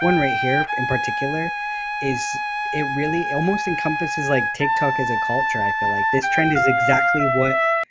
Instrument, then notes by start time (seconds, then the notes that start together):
trumpet
0.00 G5
0.67 G#5
4.59 A5
6.22 G5
6.55 F5
7.19 E5